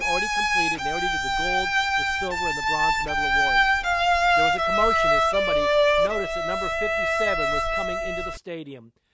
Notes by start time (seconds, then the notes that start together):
0.00 G#5
0.78 G5
2.30 A5
3.08 G5
3.83 F5
4.58 E5
5.32 D5
6.10 E5